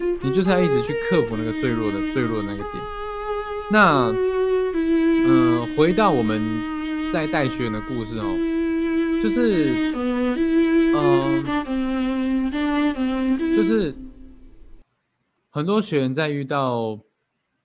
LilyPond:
\new Staff \with { instrumentName = "viola" } { \time 4/4 \tempo 4 = 139 f'8 fis'8 gis'4 ais'4 dis'4~ | dis'2 gis'2~ | gis'4 fis'2 e'4~ | e'4 dis'2.~ |
dis'2. e'4~ | e'2 dis'4 b4 | e'4. f'8 e'8 d'8 c'4~ | c'4 d'4 c'4 e'4 | }